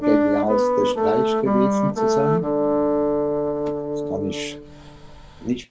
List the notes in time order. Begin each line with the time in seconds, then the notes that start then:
0.00 D4
0.46 B3
0.95 A3
1.44 G3
1.95 A3
2.41 D3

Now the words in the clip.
genialste Streich gewesen zu sein. Das kann ich nicht